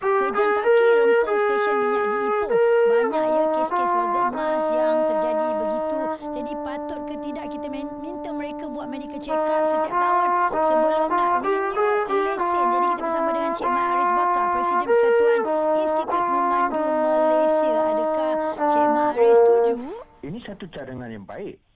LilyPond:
\new Staff \with { instrumentName = "trombone" } { \time 4/4 \tempo 4 = 97 g'8 gis'8 ais'4 gis'2 | ais'4 dis'4 f'4 dis'4~ | dis'2 d'2~ | d'2. dis'4 |
f'4 dis'4 f'8 g'8 gis'8 g'8 | f'4 e'4 f'2 | ais'4 dis'4 f'4 dis'4~ | dis'2 d'4 ais4 | }